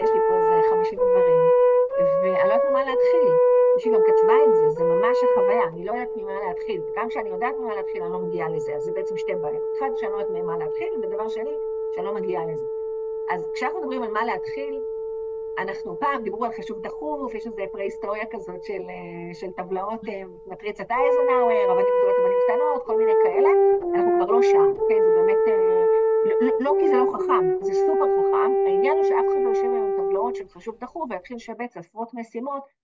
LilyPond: \new Staff \with { instrumentName = "horn" } { \time 4/4 \tempo 4 = 63 a'4 b'4 cis''4 b'4 | a'4 b'4 a'2~ | a'1~ | a'1~ |
a'1~ | a'2 b'2 | a'8 g'8 f'8 g'8 a'2 | g'8 fis'8 g'2. | }